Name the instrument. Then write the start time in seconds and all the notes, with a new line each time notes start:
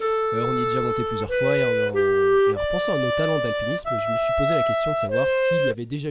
clarinet
0.00 A4
1.28 B4
1.93 G4
2.54 D5
3.84 E5
5.09 C5